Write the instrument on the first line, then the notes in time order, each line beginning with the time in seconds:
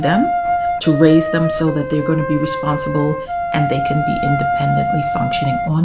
flute
0.00 F5
0.82 D#5
1.65 C5
3.26 F5